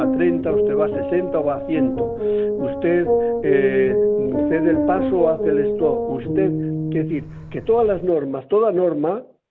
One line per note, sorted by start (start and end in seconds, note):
0.00 0.43 C4
0.48 0.91 G#3
0.91 1.74 C#4
1.74 1.96 C4
1.96 2.18 A#3
2.18 2.58 G#3
2.58 3.01 C#4
3.05 3.44 A#3
3.44 3.87 G3
3.87 4.30 G#3
4.33 4.51 D4
4.51 4.73 D#4
4.74 4.95 D4
4.96 5.16 C4
5.16 5.37 A#3
5.37 5.79 G#3
5.79 6.22 A#3
6.25 7.10 D#3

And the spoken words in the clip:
a 30, usted va a 60 o va a 100, usted eh, cede el paso o hace el stop, usted es decir, que todas las normas, toda norma